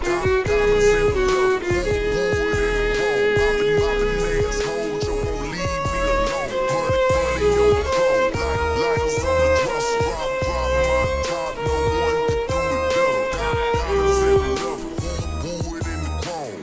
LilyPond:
\new Staff \with { instrumentName = "violin" } { \time 4/4 \tempo 4 = 130 f'8 fis'8 gis'4. fis'4 f'8 | gis'1~ | gis'1 | cis''2 c''2 |
gis'4 c''4 ais'2 | c''4 ais'4 c''2~ | c''4 ais'2 c''4~ | c''4 ais'4 g'2 | }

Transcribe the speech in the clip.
Diamond, diamonds in the leather, woo, woo it in the chrome. Mopping, mopping assholes, you won't leave me alone. Money, money on the floor, light, lighters on the dresser. Drop, drop my top, no one could do it better. Diamond, diamonds in the leather, woo, woo it in the chrome.